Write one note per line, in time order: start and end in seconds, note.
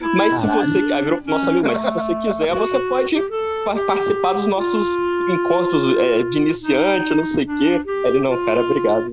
0.00 0.39 E4
0.39 1.22 D4
1.24 1.64 C#4
1.64 2.46 A3
2.49 3.11 F#4
3.12 3.29 G4
3.29 3.71 A4
3.73 4.55 G4
4.55 6.60 F4
6.60 7.43 D#4
7.44 7.84 D4
7.84 8.26 G4
8.27 9.10 F4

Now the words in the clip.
Mas se Caralho. você. Aí virou pro nosso amigo, mas se você quiser, você pode pa- participar dos nossos encontros é, de iniciante, não sei o quê. Aí Ele, não, cara, obrigado.